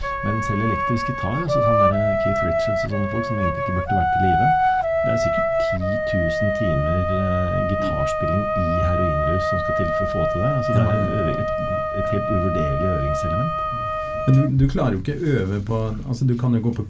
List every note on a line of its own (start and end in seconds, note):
0.01 1.46 C#5
1.47 1.91 D5
1.91 2.88 E5
2.90 3.86 C#5
3.86 4.82 F#5
4.82 5.78 E5
5.78 14.49 D#5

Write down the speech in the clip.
men selv elektrisk gitar, altså han der Keith Richards og sånne folk som egentlig ikke burde vært i live Det er sikkert 10 000 timer eh, gitarspilling i heroinrus som skal til for å få til det. Altså Det er et, et helt uvurderlig øvingselement. Men du, du klarer jo ikke å øve på altså Du kan jo gå på